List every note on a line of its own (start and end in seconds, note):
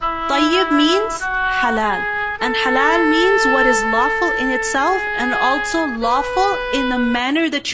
0.01 1.19 E4
1.19 1.79 F#4
1.81 2.39 G#4
2.39 4.78 A4
4.78 5.98 G#4
6.01 7.20 B4